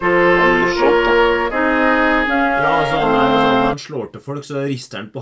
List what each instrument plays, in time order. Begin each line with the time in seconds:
0.00 bassoon F3, clarinet F4, oboe A4, flute C5
0.75 bassoon A#3, oboe A#4, flute C#5
1.49 bassoon C4, clarinet D#4, oboe G#4, flute D#5
2.25 clarinet C#4, bassoon C#4, flute F5
2.62 oboe A#4
2.99 bassoon A3, clarinet C4, oboe C5